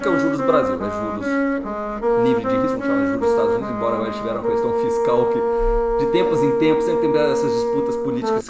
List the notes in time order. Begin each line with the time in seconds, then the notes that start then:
0.00 C#4
0.37 C4
0.79 G#3
1.19 C#4
1.64 G#3
2.00 A#3
2.43 C4
2.78 C#4
3.20 A#3
3.60 G#3
4.42 A#3
8.20 A3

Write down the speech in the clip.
que é o juros Brasil? É juros livre de risco, vamos chamar de juros dos Estados Unidos, embora agora tiveram uma questão fiscal que de tempos em tempos sempre tem essas disputas políticas